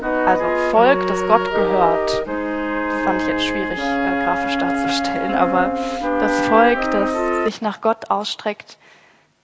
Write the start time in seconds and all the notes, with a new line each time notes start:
0.00 B3 D#4 F#4 D#5
0.38 F4 G#4
0.73 F#3 F#4 A#4 C#5
1.50 D#3 G4 D#5
2.24 G#3 D#4 G#4 C5
3.01 G#2
3.75 C#3 C#4 F5
5.26 C4
5.99 B3 D4 G4
6.73 C4 D#4 D#5
7.12 F4 A4